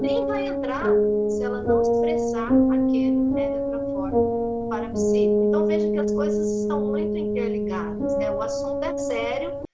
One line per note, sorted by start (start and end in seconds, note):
0.00 0.81 C#4
0.81 1.63 G#3
1.66 2.48 A#3
2.49 3.30 C4
3.30 4.11 C#4
4.11 4.93 A#3
4.93 7.99 G#3
7.99 9.64 C#4